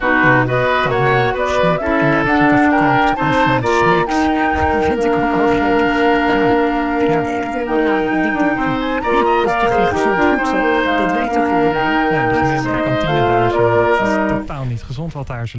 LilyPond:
<<
  \new Staff \with { instrumentName = "flute" } { \time 4/4 \tempo 4 = 133 b'4 dis''4 fis''4 d''4 | e''4 fis''4 g''4 a''4 | ais''4 g''2 f''4~ | f''1~ |
f''4 g''2~ g''8 gis''8 | ais''4 f''4 g''2 | f''2 g''2 | dis''4 f''4 d''4 dis''4 | }
  \new Staff \with { instrumentName = "oboe" } { \time 4/4 fis'4 b'4 cis''4 b'4 | a'2 ais'4 c''4 | d''4 ais'2.~ | ais'1~ |
ais'2. c''4 | d''8 dis''8 d''8 c''8 ais'4 c''4~ | c''4 ais'2. | c''2 ais'2 | }
  \new Staff \with { instrumentName = "clarinet" } { \time 4/4 dis'4 fis'2. | e'4 d'2 dis'4 | f'4 dis'2 d'4~ | d'1~ |
d'4 dis'2. | f'4 ais'8 gis'8 g'8 f'8 dis'4~ | dis'4 d'4 dis'2~ | dis'4 f'2 dis'4 | }
  \new Staff \with { instrumentName = "bassoon" } { \time 4/4 b,4 b4 ais4 b4 | cis'4 d'2 c'4 | ais4 dis'4 dis4 ais4~ | ais1~ |
ais4 dis4 dis'8 d'8 c'4 | ais2 dis'8 d'8 c'8 ais8 | gis4 ais4 dis2 | gis4 a4 ais4 g4 | }
>>